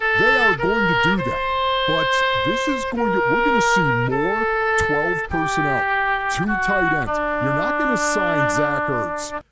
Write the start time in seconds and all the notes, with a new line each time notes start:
0.00 A4
0.58 A#4
1.17 C5
2.96 A#4
4.10 A4
5.30 G4
6.47 F#4
7.05 D4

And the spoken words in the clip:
They are going to do that. But this is going to we're going to see more 12 personnel, two tight ends. You're not going to sign Zach Ertz